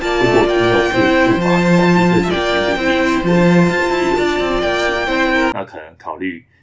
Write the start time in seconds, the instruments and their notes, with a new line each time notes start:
0.00 cello A#3, viola F4, violin D5 A5
0.25 cello A3
0.44 cello A#3, violin G5
0.91 cello C4, viola E4, violin C5
1.35 cello F3, viola F4, violin A5
2.22 violin E5
2.30 cello A#3, violin D5 G5
2.76 cello C4, viola E4, violin C5
3.23 cello F3, viola F4, violin A5
3.70 cello F4
3.90 cello E4
4.17 cello D4, violin D5
4.39 cello C4
4.60 cello A#3, violin G5
5.06 cello C4, viola E4, violin C5
5.34 violin A#4